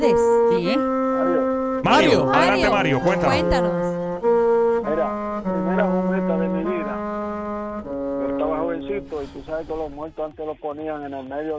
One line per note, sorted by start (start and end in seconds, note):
0.00 0.60 A#3
0.63 1.83 C4
1.84 3.00 C3
3.00 4.20 F3
4.21 4.81 A#3
4.82 5.42 G#3
5.43 6.63 F#3
6.63 7.83 G#3
7.83 9.03 C#3